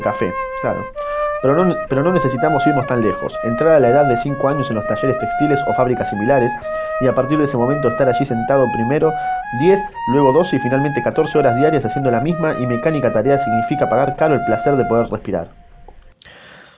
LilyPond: \new Staff \with { instrumentName = "flute" } { \time 4/4 \tempo 4 = 127 c''2 d''4 dis''4 | c''4 f''4 cis''4 dis''4 | f''4 cis''4 dis''4 f''4~ | f''8 fis''8 gis''4 dis''4 cis''4 |
dis''4 f''8 fis''8 gis''4 fis''4 | gis''4 ais''4 gis''4. fis''16 gis''16 | f''4 fis''8 f''8 dis''2 | f''4 fis''4 f''2 | }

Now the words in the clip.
café. Claro. Pero no, pero no, necesitamos irnos tan lejos, entrar a la edad de 5 años en los talleres textiles o fábricas similares y a partir de ese momento estar allí sentado primero 10, luego 12 y finalmente 14 horas diarias haciendo la misma y mecánica tarea significa pagar caro el placer de poder respirar.